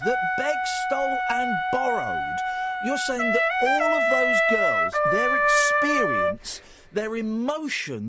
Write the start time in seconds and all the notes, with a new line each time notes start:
0.00 F#5
3.18 E5
3.49 F#5
3.66 G5
3.79 E5
4.93 D5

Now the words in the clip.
that begged, stole and borrowed. You're saying that all of those girls, their experience, their emotion